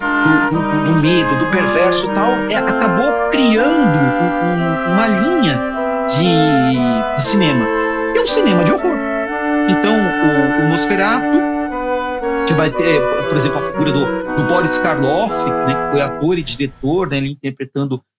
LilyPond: <<
  \new Staff \with { instrumentName = "flute" } { \time 4/4 \tempo 4 = 118 ais'2 c''4 d''4 | ais'4 c''4 d''8 dis''8 f''4~ | f''4 e''4.~ e''16 d''8 e''8.~ | e''16 f''4 e''4 c''4.~ c''16~ |
c''16 d''4 e''4 fis''4.~ fis''16~ | fis''1~ | fis''4 d''4 cis''4. b'8~ | b'2 gis'2 | }
  \new Staff \with { instrumentName = "oboe" } { \time 4/4 f'4 dis'4 gis'2 | ais'4 f'2 g'4~ | g'1~ | g'16 a'4 b'4 a'4.~ a'16~ |
a'16 g'4 a'2~ a'8.~ | a'2. b'4 | cis''4 b'2 ais'4 | fis'2 e'2 | }
  \new Staff \with { instrumentName = "clarinet" } { \time 4/4 d'4 dis'2 f'4 | dis'4 c'4 ais8 c'8 d'4~ | d'4 c'2.~ | c'4~ c'16 b4 e'4.~ e'16~ |
e'16 d'4 a4 d'4.~ d'16~ | d'1 | cis'4 fis'4 g'4 fis'8 e'8 | dis'2 b2 | }
  \new Staff \with { instrumentName = "bassoon" } { \time 4/4 gis4 g4 gis4 g8 f8 | g4 a4 ais4 b4~ | b4 c'2~ c'16 b8.~ | b16 a4 gis4 a4.~ a16~ |
a16 b4 cis'4 d'4.~ d'16 | d2 d'4 b4 | ais4 b4 e4 fis4 | b,2 e2 | }
>>